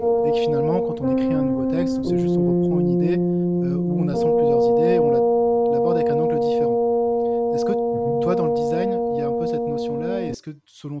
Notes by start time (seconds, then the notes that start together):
0.00 A#3
1.01 C4
2.05 F3
4.13 A#3